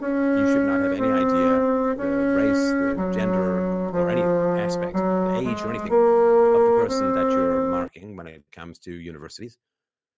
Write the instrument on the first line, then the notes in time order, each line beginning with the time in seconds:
bassoon
0.00 C#4
0.97 C4
1.97 C#4
2.96 F#3
3.92 F3
4.93 F#3
5.44 G#3
5.88 A#3
6.87 C4